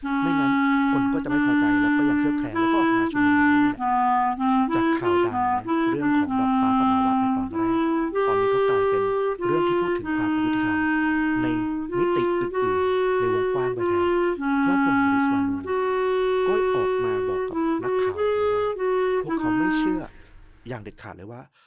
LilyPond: \new Staff \with { instrumentName = "clarinet" } { \time 4/4 \tempo 4 = 96 cis'2 d'2 | e'4 d'4 b4 c'8 e'8 | f'8 b8 e'8 d'8 c'2 | e'4 g'2 f'4 |
dis'2. f'4 | fis'2 f'4 cis'4~ | cis'4 fis'2. | e'8 fis'8 gis'4 fis'8. e'16 dis'4 | }